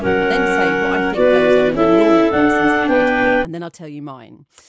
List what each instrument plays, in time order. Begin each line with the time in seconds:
0.00 tuba F#3, viola C#4, clarinet A#4 F#5
1.13 tuba B3, viola F#4, clarinet B4 D5
1.72 tuba C#4, viola E4, clarinet A4 E5
2.31 viola D4, tuba D4, clarinet F#5
2.87 tuba B3, clarinet B4 G5